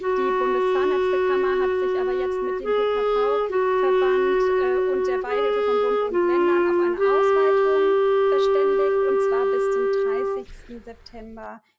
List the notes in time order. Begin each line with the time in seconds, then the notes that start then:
0.00 F#4
2.62 G#4
3.49 F#4
5.25 G#4
6.11 F4
6.96 G4